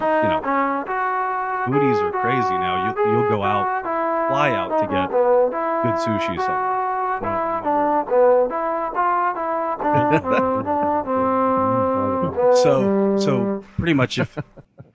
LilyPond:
\new Staff \with { instrumentName = "trombone" } { \time 4/4 \tempo 4 = 141 dis'4 cis'4 fis'2 | gis'4 fis'2 gis'4 | fis'4 e'2 dis'8 cis'8 | b4 e'2 fis'4~ |
fis'4 e'4 d'4 b4 | e'4 f'4 e'4 d'4 | c'4 d'4 c'2~ | c'4 b4 g2 | }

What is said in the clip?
you know, booties are crazy now. You you'll go out, fly out to get good sushi somewhere. I know I know you're into all that raw food. I am. I, I do like my raw food. Mhm. I like it raw. So so pretty much if